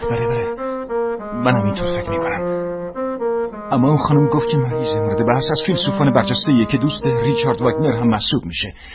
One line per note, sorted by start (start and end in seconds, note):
0.00 0.56 A#3
0.56 0.86 C4
0.88 1.17 A#3
1.18 1.47 G#3
1.48 1.76 G3
1.76 2.04 F3
2.04 2.33 E3
2.34 2.92 F3
2.94 3.19 C4
3.19 3.48 A#3
3.51 4.09 G#3
4.09 4.67 A#3
4.68 5.68 D#3
5.68 5.81 F3
5.81 6.40 G3
6.43 7.00 G#3
7.00 7.57 A#3
7.57 8.16 D#3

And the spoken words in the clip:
بله بله. من هم اینطور فکر می‌کنم. اما اون خانم گفت که مریض مورد بحث از فیلسوفان برجسته که دوست ریچارد واگنر هم محسوب میشه.